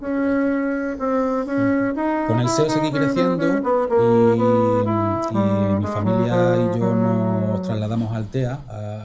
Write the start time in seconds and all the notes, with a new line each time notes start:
0.00 C#4
0.99 C4
1.46 C#4
1.95 D#4
2.42 E4
2.66 D#4
2.91 C#4
3.14 C4
3.37 C#4
3.63 B3
3.89 A#3
4.37 B3
4.84 E4
5.33 G3
5.81 G#3
6.04 F#3
6.29 F3
6.80 F#3